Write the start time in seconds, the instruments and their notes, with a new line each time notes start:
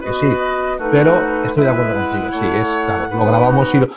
0.00 bassoon B3, clarinet F#4, oboe B4, flute D#5
0.77 bassoon A3, clarinet D#4, oboe F#4, flute B4
1.54 bassoon G#3, clarinet E4, oboe B4, flute E5
1.94 flute F#5
2.31 bassoon A3, oboe C#5
3.09 bassoon B3, clarinet D#4, oboe B4
3.47 oboe F#4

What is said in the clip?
que sí. Pero estoy de acuerdo contigo, sí, es claro, lo grabamos y lo...